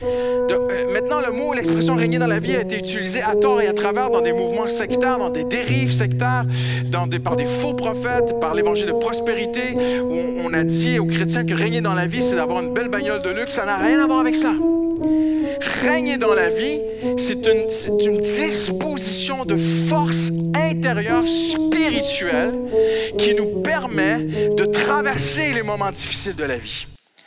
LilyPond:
\new Staff \with { instrumentName = "tuba" } { \time 4/4 \tempo 4 = 74 b2 e4 fis4 | gis4 ais4 b4 b,4~ | b,4 b4 ais8 gis8 ais4 | b4 e2 b4 |
cis'4 dis'4 e'8 dis'8 cis'8 b8 | a4 b8 a8 gis4 fis4 | e2 e'8 dis'8 cis'8 b8 | a8 gis8 fis8 dis8 gis4 cis4 | }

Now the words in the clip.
Euh, maintenant, le mot, l'expression régner dans la vie a été utilisé à tort et à travers dans des mouvements sectaires, dans des dérives sectaires, par des faux prophètes, par l'évangile de prospérité, où on, a dit aux chrétiens que régner dans la vie, c'est d'avoir une belle bagnole de luxe. Ça n'a rien à voir avec ça. Régner dans la vie, c'est une disposition de force intérieure spirituelle qui nous permet de traverser les moments difficiles de la vie.